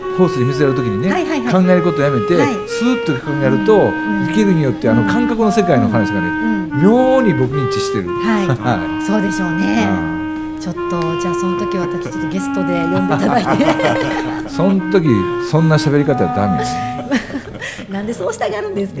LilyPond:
\new Staff \with { instrumentName = "clarinet" } { \time 4/4 \tempo 4 = 112 fis'2. gis'4~ | gis'4 ais'4 dis'2~ | dis'4 d'4 ais4 dis'4~ | dis'8 d'8 dis'4 g'4 f'4 |
dis'1 | f'2~ f'8 dis'8 cis'4~ | cis'4 dis'2 cis'8 dis'8 | f'4 dis'8. cis'16 b2 | }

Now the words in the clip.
ホースで水やるときにね、はいはいはい。考えることやめて、はい。スーッと考えると、うん。うん。生きるによってあのうん。感覚の世界の話がね、うん。妙に僕に一致してる。はい。はそうでしょうね。あちょっとじゃあその時私ちょっとゲストで呼んでいただいて。いその時そんな喋り方はダメやね。なんでそうしたがるんですか？